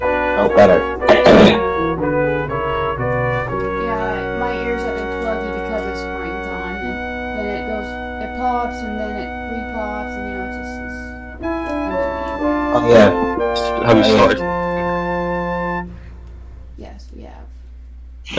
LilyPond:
<<
  \new Staff \with { instrumentName = "trumpet" } { \time 4/4 \tempo 4 = 121 b'4 cis''4 d''4 cis''4 | b'4 cis''4 d''4 cis''4 | fis''1~ | fis''1~ |
fis''1~ | fis''2. gis''4 | a''2. g''4~ | g''4 a''2. | }
  \new Staff \with { instrumentName = "horn" } { \time 4/4 fis'1~ | fis'8 gis'8 ais'4 b'4 ais'4~ | ais'1~ | ais'4.~ ais'16 b'2~ b'16~ |
b'1~ | b'1 | cis''4 d''4 a'4 d''4 | c''1 | }
  \new Staff \with { instrumentName = "trombone" } { \time 4/4 d'4 cis'4 b4 ais4 | b4 e'4 fis'4 cis'4~ | cis'1~ | cis'4.~ cis'16 dis'2~ dis'16~ |
dis'1~ | dis'2. e'4~ | e'4 f'2. | e'4 f'2. | }
  \new Staff \with { instrumentName = "tuba" } { \time 4/4 b4 ais4 b4 fis8 e8 | d4 cis4 b,4 fis4~ | fis1~ | fis4.~ fis16 b2~ b16~ |
b1~ | b2. e'8 d'8 | cis'4 d'4 c'4 ais4 | c'4 f2. | }
>>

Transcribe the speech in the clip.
felt better. yeah, my ears have been pluggy because of springtime, and then it goes, it pops, and then it re-pops, and you know, it just is annoying, really. oh yeah. Have you Oh, started? Yes, we have.